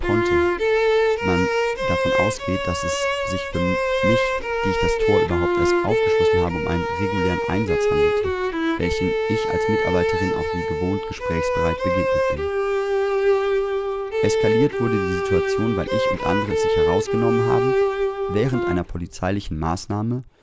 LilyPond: \new Staff \with { instrumentName = "violin" } { \time 4/4 \tempo 4 = 102 f'4 a'4 ais'4 c''4 | cis''2 c''4. ais'8~ | ais'8 a'8 f'4 a'4 ais'4~ | ais'4 gis'4 fis'8 e'8 a'4~ |
a'2. b'4 | c''4 g'2. | a'4 g'2 c''8 b'8 | a'4 g'2~ g'8 f'8 | }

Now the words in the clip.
konnte. Man davon ausgeht, dass es sich für mich, die ich das Tor überhaupt erst aufgeschlossen habe, um einen regulären Einsatz handelte– welchen ich als Mitarbeiterin auch wie gewohnt gesprächsbereit begegnet bin. Eskaliert wurde die Situation, weil ich und andere es sich herausgenommen haben, während einer polizeilichen Maßnahme